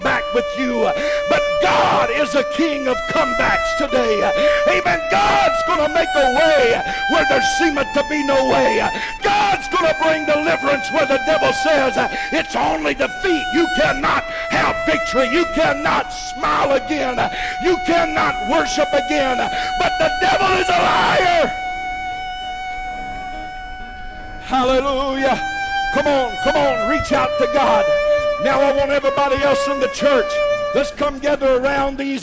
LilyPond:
\new Staff \with { instrumentName = "violin" } { \time 4/4 \tempo 4 = 62 d''2. e''4 | d''4 e''4 fis''4 g''4 | a''4. g''2~ g''8~ | g''4. fis''4 e''4.~ |
e''8 fis''2.~ fis''8~ | fis''1~ | fis''2 g''4 fis''8 e''8 | d''2 cis''4 d''4 | }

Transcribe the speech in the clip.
back with you. But God is a king of comebacks today. Amen. God's going to make a way where there seemeth to be no way. God's going to bring deliverance where the devil says it's only defeat. You cannot have victory. You cannot smile again. You cannot worship again. But the devil is a liar. Hallelujah. Come on, come on, reach out to God. Now I want everybody else in the church Let's come gather around these